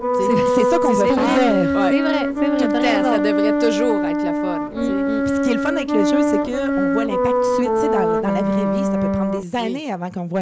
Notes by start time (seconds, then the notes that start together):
0.00 B3
1.16 C#4
2.34 D4
4.74 C#4
5.86 D4
6.51 C#4
7.08 B3
7.63 A3
8.23 G3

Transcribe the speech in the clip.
C'est ça qu'on veut faire. Ouais. C'est vrai, c'est vrai. Tout le temps, ça devrait toujours être le fun. Mm, mm. Puis ce qui est le fun avec le jeu, c'est que on voit l'impact tout de suite. Tu sais, dans, dans la vraie vie, ça peut prendre des années avant qu'on voit